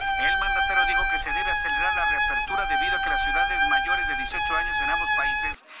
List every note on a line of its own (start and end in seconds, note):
0.00 1.22 G5
1.26 2.47 G#5
2.47 4.30 G5
4.31 5.53 G#5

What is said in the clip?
el mandatero dijo que se debe acelerar la reapertura debido a que las ciudades mayores de 18 años en ambos países